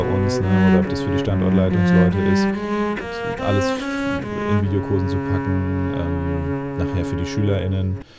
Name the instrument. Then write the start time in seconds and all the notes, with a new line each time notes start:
cello
0.00 B2
0.42 F#3
0.85 C#3
1.28 F#2
1.69 F3
2.12 G3
2.54 G#3
2.99 A#3
3.37 C4
3.79 C#4
4.23 G#3
4.63 C#3